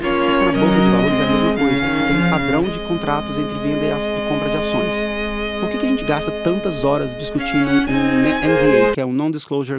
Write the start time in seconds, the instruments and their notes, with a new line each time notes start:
0.00 cello A#3, viola C#4, violin F4 C#5
0.52 cello F#3, violin A#4 D#5
1.04 cello G#3, viola C4, violin G#4
1.55 cello C#3, viola C#4, violin F5
1.84 cello D#3
2.12 cello F3
2.36 cello C#3
2.63 cello G#3, viola C4, violin D#5
7.37 viola C#4, cello C#4, violin F5
7.66 violin F#5
7.86 cello C4, viola D#4, violin G#5
8.42 cello A#3, viola G#4, violin C5
8.68 cello G#3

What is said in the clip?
Quando você está na bolsa de valores, é a mesma coisa. Você tem padrão de contratos entre venda e de compra de ações Por que, que a gente gasta tantas horas discutindo um NDA, que é um Non-Disclosure